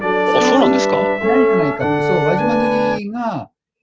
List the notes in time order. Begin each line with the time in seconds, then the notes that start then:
0.00 F#3 D4 A4 D5
0.59 G3 B4 E5
1.21 A3 C#4 A4
1.80 D3 D4 F#5
2.38 B3 B4 G#5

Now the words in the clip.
あ、そうなんですか？ないじゃないかって、そう、輪島塗が、